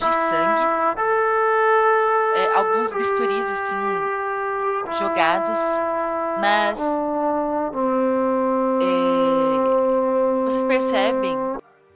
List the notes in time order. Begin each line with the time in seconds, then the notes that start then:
0.00 E4
0.97 A4
2.91 G4
4.86 E4
6.76 D4
7.72 C4